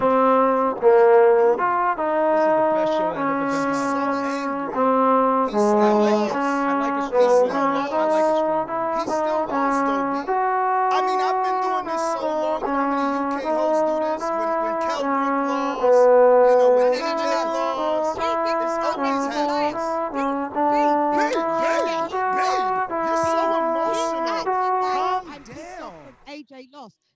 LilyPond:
\new Staff \with { instrumentName = "trombone" } { \time 4/4 \tempo 4 = 76 c'4 ais4 f'8 dis'4. | cis'2 c'4 gis4 | cis'4 b8 cis'8 dis'4 e'8 dis'8 | cis'4 fis'2 e'8 dis'8 |
cis'4 dis'4 e'4 cis'4 | b4. e'4 dis'8 e'4 | cis'8 d'8 e'8 cis'8 d'4 e'4 | fis'4 e'2 fis'4 | }